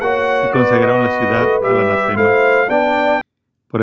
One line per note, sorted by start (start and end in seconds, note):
0.00 0.53 A#3
0.00 1.61 F#4
0.00 0.54 C#5
0.00 0.53 F#5
0.53 1.33 B3
0.53 2.15 B4
0.53 0.79 D5
0.81 1.61 D#5
1.38 1.61 A3
1.61 2.15 G3
1.61 2.14 G4
1.61 2.16 E5
2.14 2.68 A3
2.14 2.68 E4
2.14 2.68 C5
2.14 2.69 F5
2.68 3.21 B3
2.68 3.21 D4
2.68 3.21 D5
2.68 3.21 G5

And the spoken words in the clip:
y consagraron la ciudad al anatema. Por